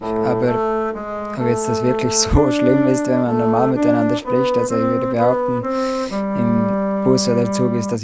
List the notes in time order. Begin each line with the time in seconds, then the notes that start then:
0.00 A2
0.46 A3
0.94 G#3
1.38 A3
2.33 D4
3.26 A3
3.74 D4
4.24 B3
4.68 C4
5.17 B3
5.61 C4
6.10 G3